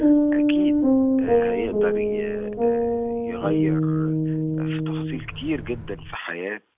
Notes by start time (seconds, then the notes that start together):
0.00 D4
0.82 C4
1.27 A#3
1.71 G#3
2.57 A#3
3.42 D#3